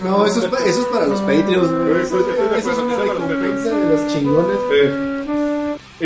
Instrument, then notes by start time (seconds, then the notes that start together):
bassoon
0.00 F#3
0.54 B3
1.06 G3
1.57 C4
2.09 B3
2.35 A3
2.62 B3
3.17 C#4
3.69 D4
4.23 B3
4.75 C#4
5.25 D4